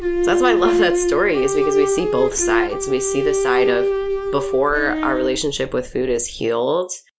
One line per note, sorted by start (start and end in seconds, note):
0.00 1.33 F4
1.33 1.99 G4
1.99 2.33 G#4
2.38 2.69 F4
2.69 4.72 G4
4.72 5.40 D#4